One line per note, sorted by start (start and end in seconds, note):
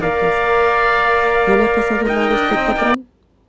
0.00 2.05 A#3
0.00 2.49 A#4
0.00 2.05 D5
0.00 2.06 F5
2.05 2.31 D#4
2.05 2.73 D#5
2.05 2.94 G5
2.31 2.54 D4
2.49 2.76 C4
2.49 2.94 D#4
2.76 2.94 A#3
2.76 2.94 D5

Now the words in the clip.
la casa. ¿No le ha pasado nada a usted, patrón?